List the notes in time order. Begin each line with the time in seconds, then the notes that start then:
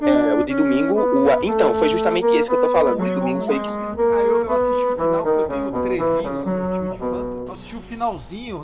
0.00 D4
0.48 C#4
0.94 B3
1.47 A3
2.20 A#3
2.47 B3
2.97 F#3
3.46 G#3
3.96 A#3
4.46 B3
4.97 E3
5.23 D#3
5.47 C#3
5.71 B2
5.97 E3
6.23 C#3
6.45 F#3
6.99 B2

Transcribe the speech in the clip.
É, o de domingo, o, então, foi justamente esse que eu tô falando. O único, domingo o foi que ele- ah, eu, eu assisti o final porque eu tenho o Trevino no meu time de fantasy. Eu assisti o finalzinho.